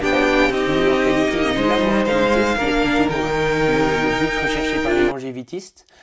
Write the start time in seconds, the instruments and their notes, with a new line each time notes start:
0.00 cello B3, viola D4, violin G4 G5
0.50 cello C4, viola D#4, violin D#5
1.29 cello A#3
1.55 cello G#3, violin C5
1.80 cello G3
2.05 cello G#3, violin F5
2.57 cello A#3, viola D4, violin A#4
3.09 cello D#3, viola D#4, violin G5
4.08 cello D#4
4.86 cello D4, viola F4